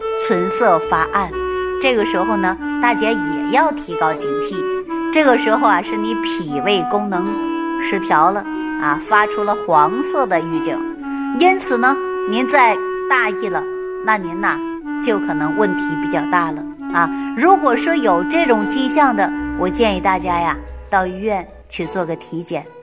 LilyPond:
\new Staff \with { instrumentName = "clarinet" } { \time 4/4 \tempo 4 = 93 a'2 fis'4 e'4 | d'2 a'8 gis'8 fis'8 e'8 | d'4 e'4 b4 e'4~ | e'4 dis'4 gis'4 fis'4 |
e'4 cis'4 fis'2~ | fis'2 e'4 d'4~ | d'2 cis'4 d'4~ | d'1 | }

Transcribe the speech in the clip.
唇色发暗。这个时候呢，大家也要提高警惕。这个时候啊，是你脾胃功能失调了啊，发出了黄色的预警。因此呢，您再大意了，那您呐就可能问题比较大了。啊，如果说有这种迹象的，我建议大家呀，到医院去做个体检